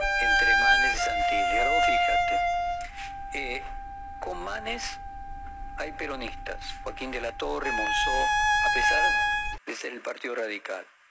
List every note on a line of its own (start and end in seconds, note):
0.00 0.95 G5
0.97 2.87 F5
2.87 7.63 G5
7.63 9.53 G#5